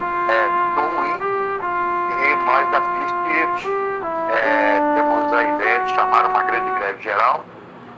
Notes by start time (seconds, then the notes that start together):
0.00 F4
1.20 G4
1.61 F4
3.64 G4
4.02 E4
4.43 D4
5.62 F#4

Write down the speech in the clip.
é, ruim e nós da FISC é, temos a ideia de chamar uma grande greve geral